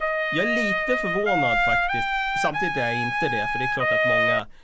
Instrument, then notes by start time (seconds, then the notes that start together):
trumpet
0.00 D#5
1.25 F5
1.88 G5
2.53 G#5
3.79 D#5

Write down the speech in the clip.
jag är lite förvånad faktiskt. Samtidigt är jag inte det för det är klart att många